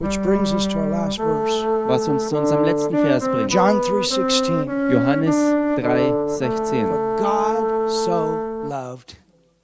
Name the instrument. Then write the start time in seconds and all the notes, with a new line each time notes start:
bassoon
0.02 G3
1.17 A3
2.31 D3
2.91 D4
3.19 C4
3.50 B3
4.09 C4
4.66 C#4
5.24 D4
5.80 D3
6.40 A3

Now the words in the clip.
Which brings us to our last verse. was uns zu unserem letzten Vers bringt. John 3:16. Johannes For 3,16. God so loved.